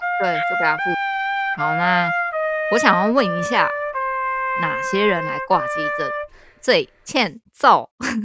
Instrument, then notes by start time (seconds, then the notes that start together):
trumpet
0.00 F5
0.78 G5
1.58 F5
2.32 D#5
3.16 D5
3.93 C5
5.49 D5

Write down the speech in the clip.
对，就给他付。好，那我想要问一下，哪些人来挂急诊最欠揍？